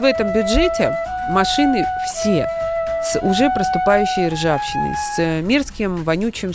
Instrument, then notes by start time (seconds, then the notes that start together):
flute
0.00 E5
1.05 F#5
2.13 E5
3.20 F#5
4.29 G#5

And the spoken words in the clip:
в этом бюджете машины все с уже проступающей ржавчиной, с мерзким вонючим